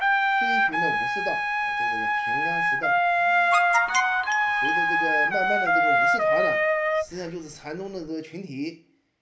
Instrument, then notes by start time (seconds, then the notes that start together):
trumpet
0.00 G5
0.72 G#5
2.82 F5
3.88 F#5
4.25 G#5
5.31 F#5
5.66 F5
6.19 D#5